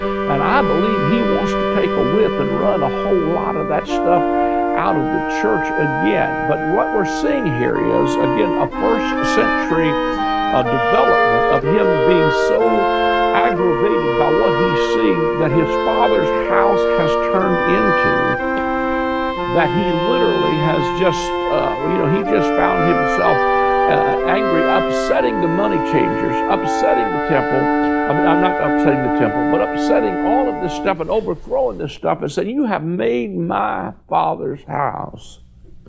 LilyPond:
<<
  \new Staff \with { instrumentName = "flute" } { \time 4/4 \tempo 4 = 62 d''1 | f''4 g''2~ g''8 gis''8 | ais''4 gis''4. g''8 f''4 | dis''4 f''4 d''2 |
c''4 d''4 g''2 | a''2. f''4 | g''4 e''4 a''4. g''8 | fis''1 | }
  \new Staff \with { instrumentName = "oboe" } { \time 4/4 b'1 | ais'1~ | ais'4 c''8 d''8 dis''4 d''4 | ais'4 c''4 ais'2 |
c''4 ais'4 d''4 c''4~ | c''2. d''4~ | d''4 c''4 a'2~ | a'1 | }
  \new Staff \with { instrumentName = "clarinet" } { \time 4/4 g'1 | f'4 dis'2. | f'4 dis'2 ais'8 gis'8 | g'4 f'2.~ |
f'2. e'4 | f'2~ f'8 g'8 a'4 | g'2 e'2 | d'1 | }
  \new Staff \with { instrumentName = "bassoon" } { \time 4/4 g1 | d'4 dis'2. | d'4 c'4 b8 gis8 ais4 | dis4 a4 ais2 |
a4 ais4 b4 c'4 | f2 f'8 e'8 d'8 c'8 | b4 c'4 cis'2 | d'1 | }
>>